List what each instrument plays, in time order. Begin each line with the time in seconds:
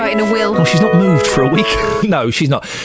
0.00 tuba C#4, trombone E4, horn G#4, trumpet E5
0.26 horn A#4
0.51 tuba B3, trombone F#4, horn B4, trumpet D#5
0.78 tuba A3
1.02 tuba G#3, trombone G#4, trumpet E5
1.28 trombone F#4, trumpet D#5
1.53 tuba A3, trombone E4, horn A4, trumpet C#5
1.78 tuba G#3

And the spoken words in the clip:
writing a will. well, she's not moved for a week. no, she's not.